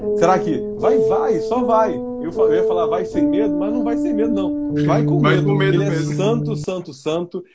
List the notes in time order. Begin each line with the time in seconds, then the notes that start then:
0.00 G#3
0.80 A3
1.55 B3
2.34 A3
3.13 D4
4.70 D3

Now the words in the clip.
Será que vai, vai, só vai? Eu, eu ia falar vai sem medo, mas não vai sem medo, não. Vai com vai medo. Com medo ele é mesmo. é santo, santo, santo.